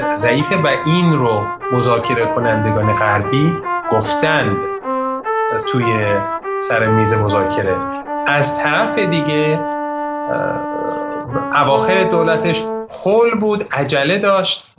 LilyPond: \new Staff \with { instrumentName = "trombone" } { \time 4/4 \tempo 4 = 149 d'8 dis'8 f'2. | g'4 f'8 dis'8 d'4 f'4 | g'4 f'8 e'8 d'4 g'4 | c'4 a'4 g'8 f'8 e'4 |
g'4 a'4 d'4 cis'4 | d'1~ | d'1 | cis'4 a2. | }